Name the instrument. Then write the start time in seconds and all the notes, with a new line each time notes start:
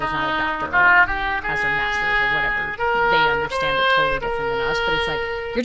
oboe
0.00 D#4
0.72 F4
1.07 G4
1.42 G#4
2.78 A#4
3.50 C5
4.21 A#4